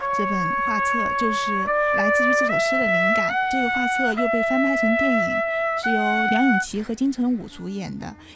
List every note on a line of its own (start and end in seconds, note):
0.00 1.66 C#5
1.66 2.48 D5
2.48 3.29 E5
3.29 4.12 F#5
4.16 5.83 E5
5.83 6.66 F#5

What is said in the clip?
这本画册就是来自于这首诗的灵感。这个画册又被翻拍成电影，是由梁咏琪和金城武主演的，